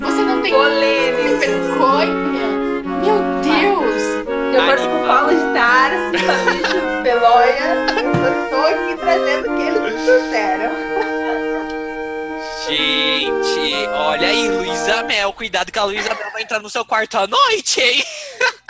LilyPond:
<<
  \new Staff \with { instrumentName = "clarinet" } { \time 4/4 \tempo 4 = 127 gis'4 cis''4 b'4 cis''8 b'8 | a'4 gis'4 fis'2 | b'4 cis''4 dis''4 fis''4 | gis''4 ais''4 gis''8 fis''8 f''8 g''8 |
gis''4 f''4 g''4 dis''4 | f''4 g''2.~ | g''2. gis''4 | g''4 f''2 g''4 | }
  \new Staff \with { instrumentName = "violin" } { \time 4/4 e'4 a'4 gis'2~ | gis'8 fis'4 f'8 cis'2 | gis'4 fis'2. | b'4 ais'4 c''4 cis''4 |
c''4 ais'2 c''4 | ais'1~ | ais'2. c''4 | g'4 c''4 ais'2 | }
  \new Staff \with { instrumentName = "clarinet" } { \time 4/4 cis'4 e'4. d'8 cis'4~ | cis'2 ais2 | dis'4 cis'4 b4 cis'4 | dis'8 f'8 fis'8 f'8 dis'4 ais'4 |
dis'4 f'4 dis'8 f'8 g'4 | f'4 dis'2.~ | dis'1~ | dis'2 d'4 ais4 | }
  \new Staff \with { instrumentName = "bassoon" } { \time 4/4 cis'8 b8 a4 e4 f4 | fis4 cis4 fis2 | gis4 ais4 b4 ais4 | gis4 fis4 gis4 ais4 |
c'4 d'4 dis'4 c'4 | d'4 dis'2 dis4~ | dis2 dis'4 c'4 | ais4 gis4 ais4 dis4 | }
>>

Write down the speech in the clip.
Você não tem, vergonha? Meu Deus! De acordo com Animal. Paulo de Tarsi, Fabrício Peloia, eu só estou aqui trazendo o que eles me trouxeram. gente, olha aí, Luísa Mel. Cuidado que a Luísa Mel vai entrar no seu quarto à noite, hein?